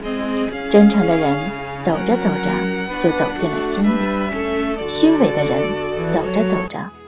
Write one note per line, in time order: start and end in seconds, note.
0.00 0.48 G#3
0.00 0.51 C4
0.00 1.92 G#4
0.00 0.50 D#5
0.51 1.45 C#4
0.51 2.89 C#4
0.51 1.93 F5
1.45 1.92 C#3
1.92 2.87 F#3
1.92 2.87 A#4
1.92 3.83 F#5
2.87 3.34 B3
2.87 4.28 D4
2.87 3.35 B4
3.37 3.84 A3
3.37 3.84 F#4
3.83 4.32 G3
3.83 4.32 B4
3.83 4.76 E5
4.28 4.81 A3
4.28 4.76 C#4
4.28 6.68 A4
4.76 5.96 D3
4.76 6.68 F#4
4.76 6.19 D5
5.96 6.20 E3
6.21 6.68 F#3
6.21 6.68 C#5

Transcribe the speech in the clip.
真诚的人走着走着就走进了心里，虚伪的人走着走着